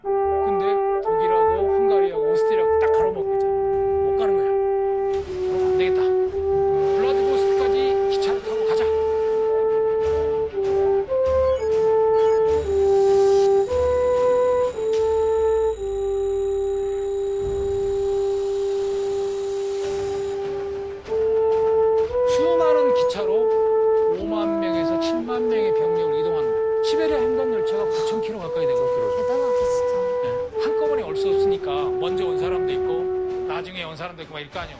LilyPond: \new Staff \with { instrumentName = "horn" } { \time 4/4 \tempo 4 = 57 g'4 a'8 g'8 a'4 g'4~ | g'4 fis'4 g'2 | a'2 g'8 c''8 a'4 | g'4 b'4 a'4 g'4~ |
g'1 | a'4 b'4 a'4 e'4 | a'2. b'4~ | b'4 a'8 g'8 fis'2 | }